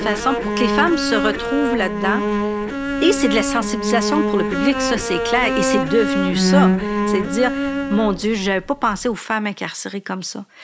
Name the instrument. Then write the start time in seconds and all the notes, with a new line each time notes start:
cello
0.00 G#3
0.18 A#3
0.42 G#3
0.88 C#4
1.35 A#3
1.77 G#3
2.69 C#4
3.60 G#3
4.51 C#4
4.72 C4
4.98 A#3
5.42 C4
5.87 C#4
6.33 F#3
6.79 G#3
7.24 C#4